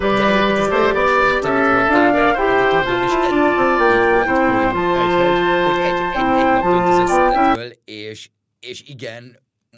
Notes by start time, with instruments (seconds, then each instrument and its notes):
0.00 bassoon G3, clarinet G4, oboe B4, flute D5
0.70 bassoon A3, oboe C5
0.94 bassoon B3, oboe D5
1.41 bassoon C#4, oboe A4, flute E5
1.87 bassoon D4, clarinet F4, flute F5
2.13 clarinet A#4, oboe D5
2.34 bassoon E4, clarinet G4, oboe C5, flute G5
2.84 bassoon F4, clarinet F4, flute A5
3.08 bassoon E4
3.30 bassoon D4, oboe D5
3.57 bassoon C4
3.78 bassoon A#3, flute G5
4.23 bassoon C4, clarinet E4, oboe C5
4.70 bassoon F3, clarinet F4, flute A5
6.14 bassoon C4, clarinet E4, flute G5
6.61 bassoon F3, clarinet F4, flute A5
7.06 bassoon B3, oboe D5, flute G5
7.33 bassoon C#4, clarinet E4, oboe E5